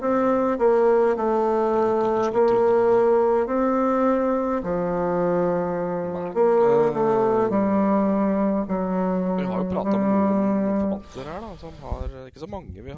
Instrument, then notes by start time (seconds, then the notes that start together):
bassoon
0.00 C4
0.58 A#3
1.16 A3
2.32 A#3
3.46 C4
4.63 F3
6.34 A#3
6.93 A3
7.49 G3
8.67 F#3
9.82 G3